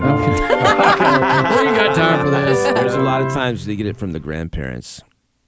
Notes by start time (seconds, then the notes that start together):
0.00 D4 F4 A4 F5
0.49 B3 D4 G4
0.98 C4 E5
1.47 A3 A4
1.96 F3 D5
2.43 G3 B3 G4
2.91 C3 E4 C5